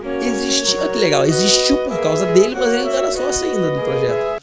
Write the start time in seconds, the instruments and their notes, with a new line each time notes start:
0.00 double bass A#3, viola C#4, horn F#4, clarinet C#5
0.61 double bass F#3, viola F#4, horn A#4
1.26 double bass B3, horn B4, clarinet D#5
1.89 double bass A#3, viola G#4, clarinet E5
2.23 double bass G#3
2.52 double bass A#3, viola F#4, horn C#5, clarinet F#5
2.84 clarinet E5
3.13 double bass B3, horn B4, clarinet D#5
3.77 double bass A#3, viola G#4
4.07 double bass G#3, clarinet E5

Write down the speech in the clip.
Existia. Olha que legal. Existiu por causa dele, mas ele não era sócio ainda do projeto.